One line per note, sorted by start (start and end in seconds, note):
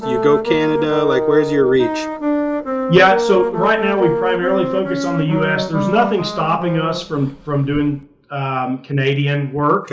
0.00 0.44 A3
0.44 0.87 A#3
0.88 1.76 D#3
1.78 2.20 D#4
2.20 2.64 D4
2.64 3.08 C4
3.08 3.52 A#3
3.52 3.96 A3
3.97 4.39 A#3
4.39 4.82 C4
4.82 5.26 C#4
5.28 5.71 F#3
5.71 6.15 G3
6.16 6.59 G#3
6.59 7.03 F3